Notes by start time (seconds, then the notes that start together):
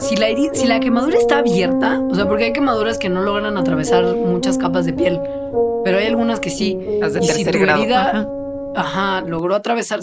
0.01 C#4
0.57 C4
1.10 A#3
1.63 C4
2.20 C#4
3.57 C4
3.86 A#3
4.41 C4
4.96 C#4
5.53 A#3
6.04 C#4
6.59 F#3
6.85 G#3
7.17 A#3
7.43 F#3
7.70 C#4